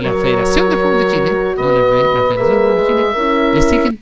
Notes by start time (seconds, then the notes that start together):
0.00 F#3 F#4 A#4 C#5
1.56 B3 B4 D#5
2.36 A#3 G#4 E5
2.75 G#3
3.12 C#4 E4 A#4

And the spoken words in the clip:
la Federación de Fútbol de Chile, no la, la Federación de Fútbol de Chile, le exigen